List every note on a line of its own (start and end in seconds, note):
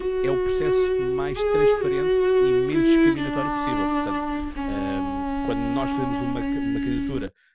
0.00 1.35 F#4
1.35 1.80 G#4
1.80 2.71 F#4
2.73 3.16 E4
3.16 4.52 D4
4.55 7.27 C#4